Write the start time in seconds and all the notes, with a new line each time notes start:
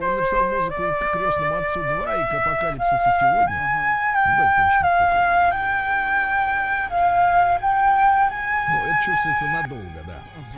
0.01 C5
0.70 D5
2.06 E5
2.78 F5
3.46 G#5
4.14 G5
4.83 F5
5.51 G5
6.89 F5
7.61 G5
8.29 G#5